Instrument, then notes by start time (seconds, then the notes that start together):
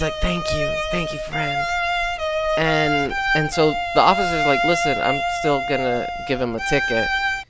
violin
0.00 D#5
1.32 F5
2.18 D#5
2.64 F5
3.09 G5
3.51 F5
6.57 G5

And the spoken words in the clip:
like, "Thank you, thank you, friend." And and so the officer's like, "Listen, I'm still gonna give him a ticket."